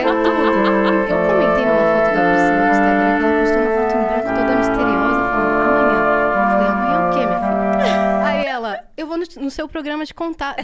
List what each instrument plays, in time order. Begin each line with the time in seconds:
0.00 bassoon A3, clarinet E4, oboe A4, flute C5
0.54 bassoon G3
1.06 bassoon F3, clarinet A3, flute D5
1.62 bassoon E3, flute E5
2.10 bassoon F3, clarinet D4, flute F5
2.67 bassoon G3
3.18 bassoon A3, flute E5
3.72 clarinet B3
4.23 bassoon A2, clarinet C#4, oboe G4
4.76 oboe F4, flute D5
5.30 bassoon D3, clarinet A3
6.33 bassoon G3, clarinet A#3
6.86 bassoon F3
7.39 bassoon G3, oboe G4, flute E5